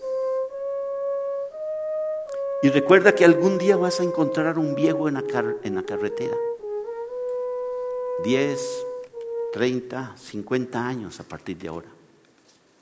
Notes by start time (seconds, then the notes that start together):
0.00 C5
0.49 C#5
1.51 D#5
2.26 C#5
3.03 C5
4.56 C#5
5.08 G#4
5.60 F#4
5.83 G#4
6.07 A#4
6.59 G#4
6.84 A#4
7.07 B4
9.12 A#4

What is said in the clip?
Y recuerda que algún día vas a encontrar un viejo en la, en la carretera. Diez, 30, 50 años a partir de ahora.